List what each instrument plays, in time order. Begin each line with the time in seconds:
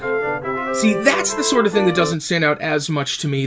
0.00 tuba A3, trombone C4, horn A4, trumpet F5
0.20 tuba B3, trombone D4
0.42 tuba C4, trombone E4, horn G4, trumpet E5
0.55 trombone F4
0.65 trombone G4, horn C5
0.85 tuba G3, trumpet D5
1.09 trombone F4, horn B4
1.27 tuba A3, trombone E4, horn A4, trumpet C5
1.52 horn G4
1.71 tuba A#3, trombone D4, horn F4, trumpet D5
1.94 tuba A3, trombone C4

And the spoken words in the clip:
See, that's the sort of thing that doesn't stand out as much to me.